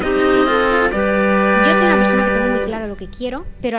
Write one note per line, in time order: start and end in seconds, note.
0.00 0.91 C4
0.00 0.46 D#4
0.00 0.47 G4
0.00 0.88 D#5
0.46 0.90 F4
0.46 0.91 A4
0.91 2.69 G3
0.91 2.68 G4
0.91 2.69 B4
0.91 2.67 D5